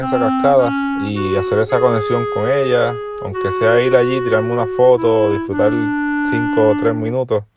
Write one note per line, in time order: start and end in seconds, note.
0.00 0.55 C4
0.55 1.10 C#4
1.13 1.66 F#4
1.66 3.31 G#4
3.31 4.94 F#4
4.94 5.49 E4
5.49 7.14 D4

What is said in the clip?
esa cascada y hacer esa conexión con ella, aunque sea ir allí, tirarme una foto, disfrutar 5 o 3 minutos,